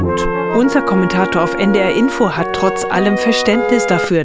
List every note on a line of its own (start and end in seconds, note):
0.00 0.58 F3
0.00 0.32 C4
0.00 0.60 A4
0.07 0.62 C5
0.32 0.46 C#4
0.46 0.61 D#4
0.58 2.33 A#3
0.58 2.36 C#4
0.58 2.35 F4
0.58 2.36 A#4
2.34 2.91 F#3
2.34 3.51 F#4
2.34 2.95 A#4
2.34 2.94 C#5
2.91 3.50 B3
2.91 4.10 B4
2.91 3.52 D#5
3.51 4.10 G#3
3.51 4.10 G#4
3.51 4.10 F5